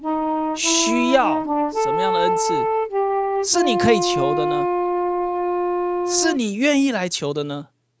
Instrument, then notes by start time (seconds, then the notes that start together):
saxophone
0.00 D#4
0.60 E4
1.19 D#4
1.45 D4
1.72 A4
2.88 G4
3.48 F4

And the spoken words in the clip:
需要什么样的恩赐？是你可以求的呢？是你愿意来求的呢？